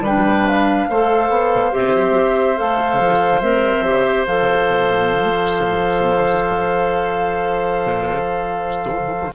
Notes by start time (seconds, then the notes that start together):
0.00 G3 D4 B4 G5
0.48 F5
0.89 A3 A4 C5
1.29 B3
1.72 C4 G4 E5
2.56 A3 A4 F5
2.99 F3
3.40 C4 A#4 E5
3.84 G4
4.26 F3 A4 F5